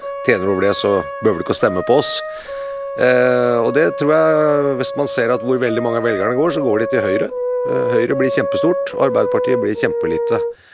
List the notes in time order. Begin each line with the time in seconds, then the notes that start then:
0.00 C#5
1.59 D#5
2.45 C#5
5.65 D#5
6.46 C#5
7.28 B4
8.07 C#5
8.89 B4
9.73 A#4